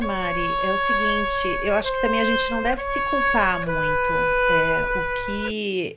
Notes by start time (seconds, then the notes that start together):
0.00 C#5
1.83 C5
2.76 C#5
3.66 B4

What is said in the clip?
Mari, é o seguinte: eu acho que também a gente não deve se culpar muito. É, o que